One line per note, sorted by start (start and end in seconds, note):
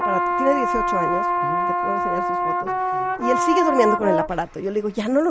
0.00 2.66 F4
2.66 3.19 F#4
3.20 4.00 F4
4.02 4.29 D#4